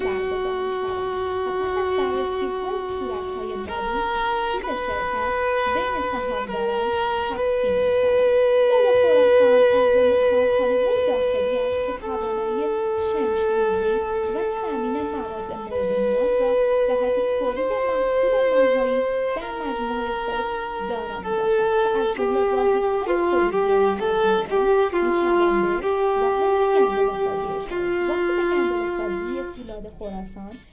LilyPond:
\new Staff \with { instrumentName = "violin" } { \time 4/4 \tempo 4 = 65 fis'1 | ais'4 b'2 ais'4 | b'1~ | b'4 a'2.~ |
a'4 b'2 c''4~ | c''4 ais'2 a'4 | g'4 f'8 g'8 a'8 g'8 f'4 | g'2 f'2 | }